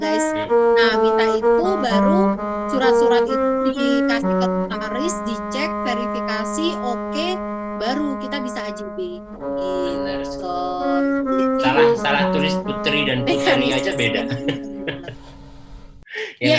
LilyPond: \new Staff \with { instrumentName = "bassoon" } { \time 4/4 \tempo 4 = 128 dis'4 ais4 a4 ais8 gis8 | g4 gis4 ais4 c'4 | cis'4 fis4 gis2~ | gis1~ |
gis1 | cis2. cis'4 | c'4 ais8 gis8 fis4 gis4 | cis1 | }